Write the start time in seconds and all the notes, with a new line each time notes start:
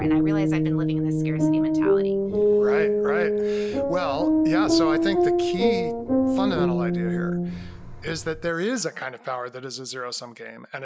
0.00 D#3
1.38 D#4
1.84 G3
2.31 G#3
3.73 C#4
4.18 D#4
4.68 E4
5.14 F4
5.59 A#3
6.08 C4
6.56 F3